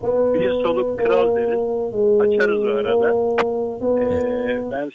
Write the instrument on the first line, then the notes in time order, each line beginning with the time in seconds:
tuba
0.02 B3
0.97 A#3
1.91 G#3
2.85 A#3
3.80 B3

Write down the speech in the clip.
Bir soluk kral deriz. Açarız o arada. E, ben